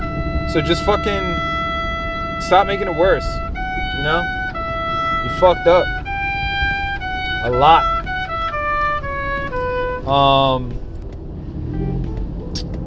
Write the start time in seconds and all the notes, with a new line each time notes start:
0.00 E5
3.54 F#5
4.53 E5
5.50 F#5
6.05 G5
7.00 F#5
7.52 E5
8.05 F#5
8.28 E5
8.51 D5
9.01 C#5
9.51 B4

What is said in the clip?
So just fucking stop making it worse. You know? You fucked up a lot. Um,